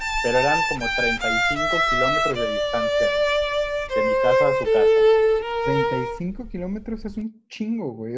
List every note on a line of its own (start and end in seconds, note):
0.00 0.77 A5
0.80 1.19 G5
1.20 1.56 F5
1.56 2.33 E5
2.35 3.88 D5
3.89 4.64 C5
4.64 5.41 A4
5.42 6.19 A#4